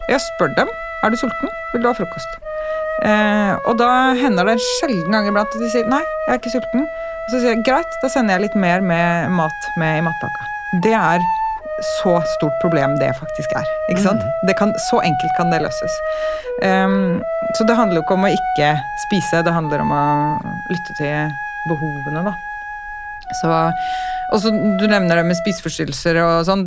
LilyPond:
\new Staff \with { instrumentName = "flute" } { \time 4/4 \tempo 4 = 75 e''2. dis''4 | cis''4 b'4 cis''4 dis''4 | e''2.~ e''8 gis''8~ | gis''4. a''4 dis''4 e''8~ |
e''8 dis''4 e''4 fis''4 dis''8~ | dis''8 b'4 e''4 fis''4 gis''8~ | gis''8 a''4 gis''2~ gis''8~ | gis''4 fis''4. e''4. | }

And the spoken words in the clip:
Jeg spør dem er du sulten, vil du ha frokost. Eh, og da hender det en sjelden gang iblant at de sier nei, jeg er ikke sulten. Og så sier jeg greit, da sender jeg litt mer med mat med i matpakka. Det er så stort problem det faktisk er. ikke sant? Det kan, så enkelt kan det løses. Um, så det handler jo ikke om å ikke spise, det handler om å lytte til behovene, da. Så, og så Du nevner det med spiseforstyrrelser og sånn.